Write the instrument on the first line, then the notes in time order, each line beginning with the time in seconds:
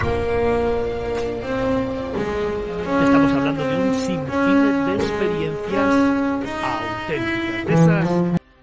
double bass
0.01 A#3
1.42 C4
2.16 G#3
2.85 C#4
3.56 C4
4.28 C#4
5.00 G#3
5.70 C#4
6.44 D#4
7.13 E4
7.68 E3
8.03 F3